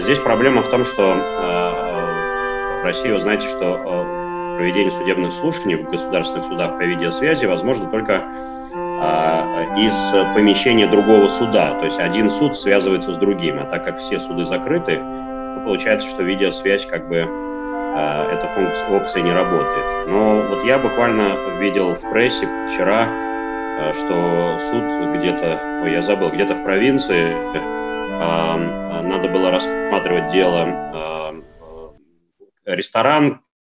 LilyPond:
<<
  \new Staff \with { instrumentName = "flute" } { \time 4/4 \tempo 4 = 62 e''4 f''4 g''4 e''4 | a''2 g''2~ | g''4 a''4 g''8. f''4~ f''16~ | f''4 e''2.~ |
e''2~ e''16 f''16 g''16 f''4~ f''16~ | f''8. e''2 g''4~ g''16~ | g''8. fis''2.~ fis''16~ | fis''4 e''2 fis''4 | }
  \new Staff \with { instrumentName = "oboe" } { \time 4/4 c''2 d''4 c''4~ | c''1~ | c''2 b'4 c''4 | g'1~ |
g'2~ g'8. c''4 d''16~ | d''8. c''2 a'4~ a'16~ | a'1 | b'2 a'2 | }
  \new Staff \with { instrumentName = "clarinet" } { \time 4/4 g'4 a'4 g'2 | f'2 e'2~ | e'4 f'8 e'8 d'4 c'4 | d'4 c'2.~ |
c'4.~ c'16 d'4 a'4 g'16~ | g'2~ g'8. e'4~ e'16~ | e'8. d'2.~ d'16~ | d'2 cis'4 a4 | }
  \new Staff \with { instrumentName = "bassoon" } { \time 4/4 c'4 a4 b4 c'4 | f2 c'2~ | c'4 f4 g4 a4 | b4 c'4.~ c'16 c4 c'16~ |
c'4.~ c'16 b4 a4 b16~ | b8. c'2 cis'4~ cis'16~ | cis'8. d'2~ d'8. cis'8 | b8 a8 g4 a4 d4 | }
>>